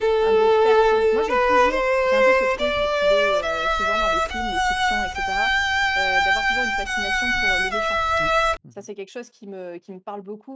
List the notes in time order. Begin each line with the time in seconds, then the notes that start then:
0.00 A4
1.28 B4
1.71 C5
2.59 D5
3.42 E5
4.30 F#5
5.14 G5
6.85 F#5
7.70 E5